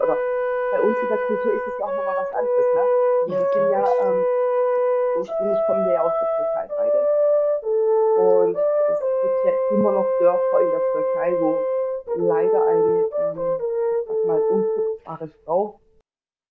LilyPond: \new Staff \with { instrumentName = "horn" } { \time 4/4 \tempo 4 = 128 b'1 | cis''4 b'2 cis''4 | b'2.~ b'16 e''8.~ | e''2~ e''16 d''4.~ d''16~ |
d''16 a'2 d''4 c''8.~ | c''1~ | c''4.~ c''16 ais'16 a'2 | d''8 c''8 ais'4 a'2 | }